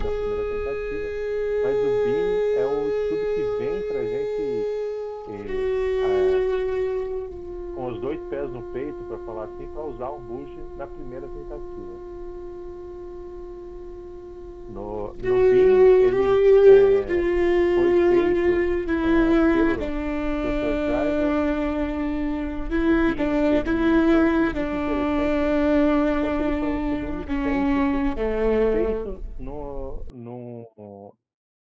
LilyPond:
\new Staff \with { instrumentName = "viola" } { \time 4/4 \tempo 4 = 66 gis'1~ | gis'2 fis'2 | f'1~ | f'1~ |
f'8. fis'4 g'4 f'4~ f'16~ | f'8. e'4 d'2~ d'16~ | d'4 e'8 d'8 e'4 d'4~ | d'2 cis'4 a4 | }